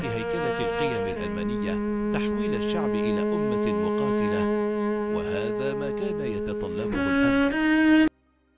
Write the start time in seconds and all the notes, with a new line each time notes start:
0.00 A#3
1.15 G#3
6.94 C#4
7.51 D#4